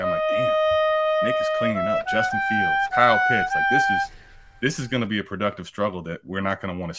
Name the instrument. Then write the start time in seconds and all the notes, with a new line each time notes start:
clarinet
0.00 D#5
1.73 E5
2.05 F#5
2.30 G5
2.90 F#5
3.48 G5